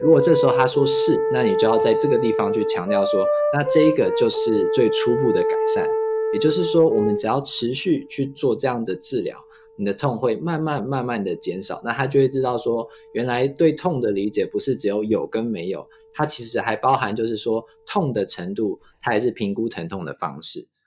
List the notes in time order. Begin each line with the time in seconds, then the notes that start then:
0.00 B4
0.72 A4
2.86 D5
3.62 C5
4.00 A#4
4.33 A4
6.87 G#4
7.24 A4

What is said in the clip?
如果这时候他说是，那你就要在这个地方去强调说，那这一个就是最初步的改善。也就是说，我们只要持续去做这样的治疗，你的痛会慢慢慢慢的减少。那他就会知道说，原来对痛的理解不是只有有跟没有，它其实还包含就是说痛的程度，它还是评估疼痛的方式。